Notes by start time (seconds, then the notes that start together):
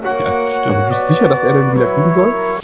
0.00 F#4 C#5 F#5
0.07 A#3
0.88 B3 D5
1.33 B4
1.73 F#3 E4 C#5
2.18 A#4